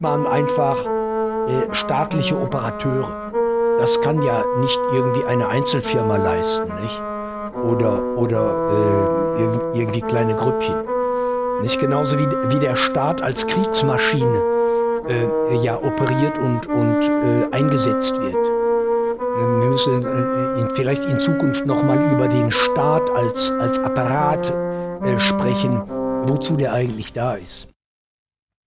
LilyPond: \new Staff \with { instrumentName = "bassoon" } { \time 4/4 \tempo 4 = 72 b4 a4 gis8 fis8 gis4 | ais4 b2 a4 | gis4 b,4 e2 | a4 b4 c'2 |
a4 ais4 dis4 dis'4 | d'4 c'4 ais4 b4 | c'4 cis'4 d'4 b4 | c'4 f4 g4 c4 | }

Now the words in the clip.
man einfach äh, staatliche Operateure. Das kann ja nicht irgendwie eine Einzelfirma leisten, nicht? Oder, oder äh, irgendwie kleine Grüppchen. Nicht genauso wie, wie der Staat als Kriegsmaschine äh, ja operiert und, und äh, eingesetzt wird. Wir müssen äh, in, vielleicht in Zukunft noch mal über den Staat als, als Apparat äh, sprechen, wozu der eigentlich da ist.